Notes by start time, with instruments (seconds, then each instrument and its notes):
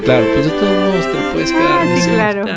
0.00 cello A3, viola E4, violin A4 C5
0.45 cello B3, viola D4, violin G4 D5
0.92 viola C4, cello C4, violin E5
1.13 viola D4, violin F5
1.33 viola E4, violin C5 G5
1.79 cello F3, viola F4, violin A5
2.02 viola E4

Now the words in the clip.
Claro, pues de todos modos te lo puedes quedar. Ah, sí, claro.